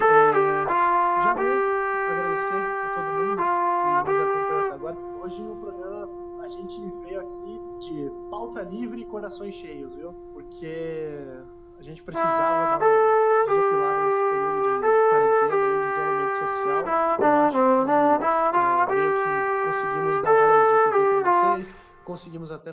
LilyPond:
\new Staff \with { instrumentName = "trombone" } { \time 4/4 \tempo 4 = 89 a'8 g'8 f'4 g'2~ | g'4 f'4 g'4 f'4~ | f'1~ | f'1~ |
f'2 e'4 a'4 | g'2 a'4 g'4~ | g'4 e'8 d'8 c'8 d'8 e'8 f'8 | g'2 a'4 g'8 f'8 | }